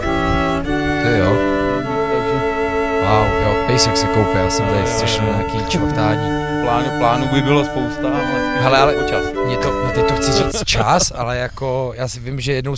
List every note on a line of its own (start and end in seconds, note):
0.00 0.63 E3
0.00 0.64 C#4
0.00 0.60 G4
0.00 0.60 E5
0.62 1.23 D3
0.62 1.84 D4
0.62 1.22 F#4
0.62 1.22 F#5
1.22 1.83 G3
1.22 1.81 B4
1.22 5.72 E5
1.83 5.74 A3
1.83 5.74 C#4
1.83 8.12 A4
5.74 7.53 D3
5.74 9.92 D4
5.74 8.13 F#5
7.53 8.13 D4
8.12 8.74 B3
8.12 8.71 B4
8.12 8.73 G5
8.71 9.33 A3
8.71 9.31 F#4
8.71 9.33 F#5
9.33 9.92 G3
9.33 9.94 B4
9.33 10.52 E5
9.92 10.52 A3
9.92 10.52 C#4
9.92 10.21 A4
10.21 10.51 G4